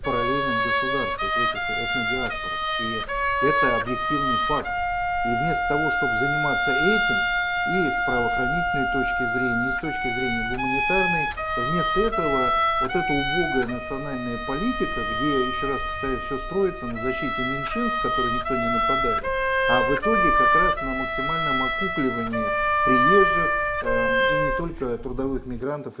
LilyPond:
\new Staff \with { instrumentName = "oboe" } { \time 4/4 \tempo 4 = 78 cis''4. dis''8 f''4 dis''4 | cis''4 dis''4 f''2~ | f''1~ | f''8. fis''4 gis''4 dis''4 e''16~ |
e''8. fis''4 dis''2~ dis''16~ | dis''2 e''4 dis''4 | e''4 c''4 d''4 e''4~ | e''4 d''2 c''4 | }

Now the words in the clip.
параллельном государстве, вот в этих этнодиаспорах. И это объективный факт. И вместо того, чтобы заниматься этим, и с правоохранительной точки зрения, и с точки зрения гуманитарной. Вместо этого вот эта убогая национальная политика, где, еще раз повторяю, все строится на защите меньшинств, которые никто не нападает, а в итоге как раз на максимальном окукливании приезжих, и не только трудовых мигрантов